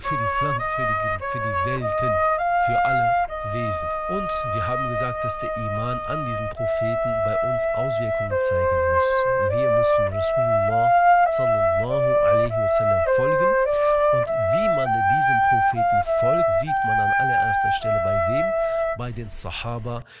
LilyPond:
\new Staff \with { instrumentName = "flute" } { \time 4/4 \tempo 4 = 101 cis''4 dis''4 cis''4 dis''4 | f''4. dis''2~ dis''8~ | dis''2. e''4~ | e''2 c''2 |
d''4 e''4 f''4 e''4 | d''4 e''4 c''4 d''4 | e''4 g''4. f''8 e''4 | g''2 e''2 | }